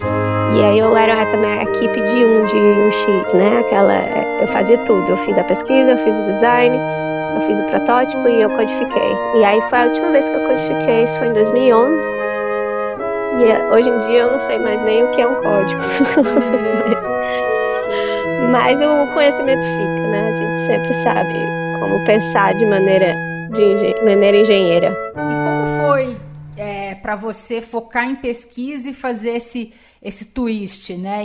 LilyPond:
<<
  \new Staff \with { instrumentName = "trumpet" } { \time 4/4 \tempo 4 = 74 gis'4 c''4 dis''4 c''4 | f''2. g''4~ | g''2~ g''8 gis''8 ais''4 | g''2 dis''2 |
e''4 fis''2 gis''8 fis''8 | e''4 dis''4 e''4 fis''4 | gis''1~ | gis''4 e''2 fis''4 | }
  \new Staff \with { instrumentName = "horn" } { \time 4/4 dis'4 gis'4 ais'4 gis'4 | c''4 ais'2.~ | ais'2 c''4 d''4 | ais'2 c''2 |
gis'4 cis''4 b'4. ais'8 | b'8 cis''8 b'2.~ | b'1~ | b'4 cis''2 a'4 | }
  \new Staff \with { instrumentName = "trombone" } { \time 4/4 c'4 dis'2.~ | dis'4 d'8 dis'8 f'8 d'8 dis'4~ | dis'2. f'4 | dis'2. gis'4 |
e'2 dis'4 cis'4 | gis'4 fis'4 e'4. dis'8 | e'1~ | e'2. d'4 | }
  \new Staff \with { instrumentName = "tuba" } { \time 4/4 gis,4 gis4 g4 gis4 | a4 ais8 c'8 d'8 ais8 dis'4 | dis4 dis'8 d'8 c'4 ais4 | dis'4 dis4 gis2 |
cis'8 b8 a8 ais8 b4 e8 fis8 | gis8 a8 b8 a8 gis8 e8 b4 | e1~ | e4 a2 d4 | }
>>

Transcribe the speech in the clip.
E aí eu era também a equipe de um de UX, né? Aquela, eu fazia tudo. Eu fiz a pesquisa, eu fiz o design, eu fiz o protótipo e eu codifiquei. E aí foi a última vez que eu codifiquei, isso foi em 2011. E eh, hoje em dia eu não sei mais nem o que é um código. mas, mas o conhecimento fica, né? A gente sempre sabe como pensar de maneira de engen maneira engenheira. E como foi é, para você focar em pesquisa e fazer esse, esse twist, né?